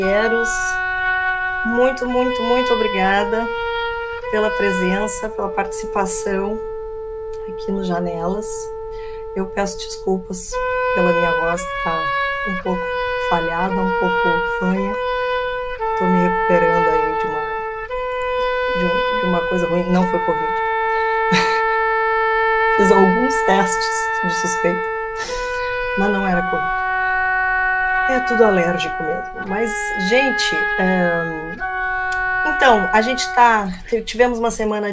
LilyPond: \new Staff \with { instrumentName = "oboe" } { \time 4/4 \tempo 4 = 57 fis'2 b'4 ais'4 | b'4 a'2.~ | a'2 b'4 cis''4 | b'4 ais'4 b'4 a'4~ |
a'4 b'2 a'4~ | a'1 | b'4 fis'2. | gis'2 fis'2 | }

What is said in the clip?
Eros. Muito, muito, muito obrigada pela presença, pela participação aqui no Janelas. Eu peço desculpas pela minha voz, que está um pouco falhada, um pouco fanha. Estou me recuperando aí de uma, de, um, de uma coisa ruim. Não foi Covid. Fiz alguns testes de suspeita, mas não era Covid. É tudo alérgico mesmo. Mas, gente, é... então, a gente está. Tivemos uma semana